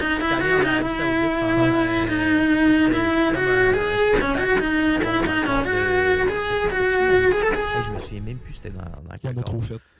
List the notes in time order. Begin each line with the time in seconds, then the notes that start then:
0.00 D#4
0.20 E4
0.40 F#4
0.62 D#4
0.81 E4
2.08 D#4
2.92 E4
3.35 F#4
3.73 G#4
4.21 C#4
4.38 F#4
4.59 D#4
5.03 E4
5.26 D#4
5.46 C#4
5.64 F#4
6.28 G#4
6.70 F#4
7.31 G#4
7.42 A4
7.54 G#4